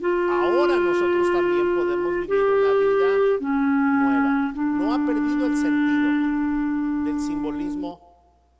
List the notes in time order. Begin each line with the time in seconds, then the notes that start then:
0.00 F4
2.27 G4
3.40 C#4
4.53 D4